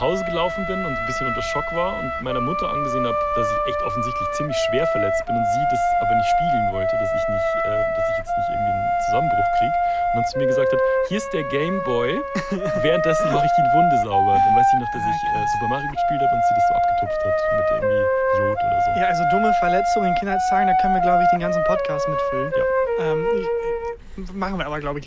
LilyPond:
\new Staff \with { instrumentName = "flute" } { \time 4/4 \tempo 4 = 80 e''2. d''4~ | d''2 e''4 f''4~ | f''4 e''2 f''4~ | f''4.~ f''16 c''4 cis''4~ cis''16~ |
cis''8. dis''4 f''4 g''4 gis''16~ | gis''4~ gis''16 f''4. dis''4 c''16~ | c''8. f''2~ f''16 fis''4 | f''8 dis''8 cis''4 c''8 ais'4. | }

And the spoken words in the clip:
Hause gelaufen bin und ein bisschen unter Schock war und meiner Mutter angesehen habe, dass ich echt offensichtlich ziemlich schwer verletzt bin und sie das aber nicht spiegeln wollte, dass ich nicht, äh, dass ich jetzt nicht irgendwie einen Zusammenbruch kriege und dann zu mir gesagt hat, hier ist der Gameboy, währenddessen mache ich die Wunde sauber. Dann weiß ich noch, dass Ah, ich äh. Super Mario gespielt habe und sie das so abgetupft hat mit irgendwie Jod oder so. Ja, also dumme Verletzungen in Kindheitstagen, da können wir, glaube ich, den ganzen Podcast mitfüllen. Ja. Ähm, ich, äh, machen wir aber, glaube ich,